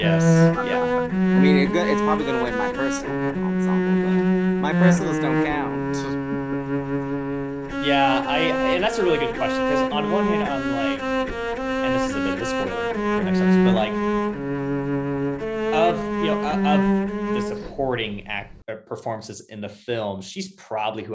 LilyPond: \new Staff \with { instrumentName = "cello" } { \time 4/4 \tempo 4 = 109 e4 b4 fis4 gis4 | ais8 b8 cis'8 cis8 fis2~ | fis8 f8 dis4 cis2~ | cis2 cis'4 c'4 |
ais4 c'4 gis4 cis'4 | c'8 ais8 c'4 cis'8 c'8 ais8 gis8 | fis4 gis4 cis2 | a4 gis4 g4 gis4 | }